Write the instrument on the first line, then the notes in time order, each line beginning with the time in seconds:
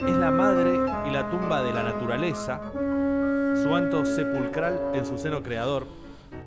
bassoon
0.00 C4
0.91 G#3
2.73 C#4
4.51 C#3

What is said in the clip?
es la madre y la tumba de la naturaleza, su anto sepulcral en su seno creador.